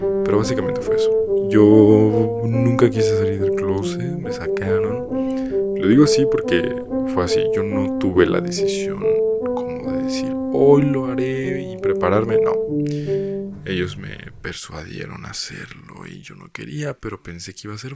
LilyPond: \new Staff \with { instrumentName = "tuba" } { \time 4/4 \tempo 4 = 142 g4 c'8 b8 a4 g4 | d'8 c'8 ais4 c'4 a4 | g4 f4 b8 g8 a8 b8 | c'4 g4~ g16 a4 b8.~ |
b16 c'4 a4 c'4 f8.~ | f16 g4 a4 b4 c'8.~ | c'2. fis4 | g4 a4 d4 g4 | }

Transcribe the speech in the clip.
pero básicamente fue eso. Yo nunca quise salir del closet, me sacaron. Lo digo así porque fue así. Yo no tuve la decisión como de decir, hoy lo haré y prepararme. No. Ellos me persuadieron a hacerlo y yo no quería, pero pensé que iba a ser